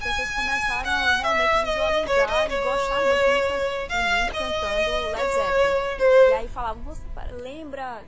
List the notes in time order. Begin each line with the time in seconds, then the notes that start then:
0.00 G#5
0.84 F#5
1.23 E5
1.64 D#5
2.07 C#5
2.28 D#5
2.49 C#5
3.89 F5
4.33 D#5
5.16 C#5
5.98 C5